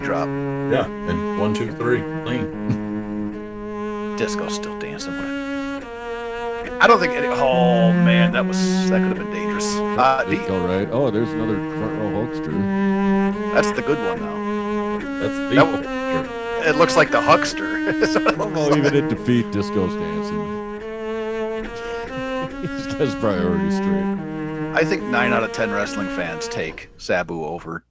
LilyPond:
\new Staff \with { instrumentName = "cello" } { \time 4/4 \tempo 4 = 72 cis4 gis4 dis4 gis,4 | gis2 cis'4 ais4 | b4 f4 fis4 gis4 | ais4 dis2 g4 |
gis8 ais8 gis4 cis'4 c'8 ais8 | c'8 d'8 dis'4 dis4 gis4~ | gis4 a4 ais8 c'8 cis'4 | g4 dis4 gis8 ais8 cis'8 ais8 | }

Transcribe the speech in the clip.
drop. Yeah, and one, two, three, clean. Disco still dancing. What a. I don't think. It, oh man, that was that could have been dangerous. Something Uh, didn't go right. Oh, there's another front row Hulkster. that's the good one though. That's the That- holster. It looks like the huckster. That's I love looks how like. even in defeat, Disco's dancing. He's got his priorities straight. I think nine out of ten wrestling fans take Sabu over